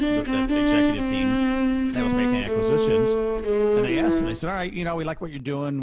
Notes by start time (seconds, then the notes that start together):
0.00 D4
0.26 C4
0.48 D4
0.96 C4
1.95 B3
2.47 A3
3.44 G#3
3.88 E3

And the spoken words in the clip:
the, that executive team that was making acquisitions. And they asked them they said all right you know we like what you're doing.